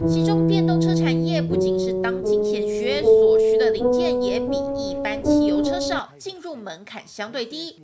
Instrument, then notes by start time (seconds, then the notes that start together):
tuba
0.00 E3
1.50 F#3
2.22 G#3
3.02 A3
3.79 B3
4.47 C#4
5.25 D4
5.62 C#4